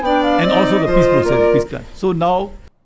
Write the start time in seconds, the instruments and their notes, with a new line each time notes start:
0.00 bassoon B3, clarinet D4, violin D5, flute G5
0.22 flute F5
0.40 bassoon C4, flute D#5
0.47 clarinet D#4
0.84 bassoon F3, clarinet F4, violin C5
1.23 bassoon A#3, violin A#4, flute D5